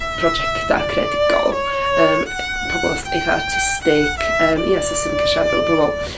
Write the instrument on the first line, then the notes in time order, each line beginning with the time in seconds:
violin
0.00 E5
0.77 D5
1.52 C#5
2.26 F#5
3.04 G5
3.81 F#5
4.17 E5
4.56 D5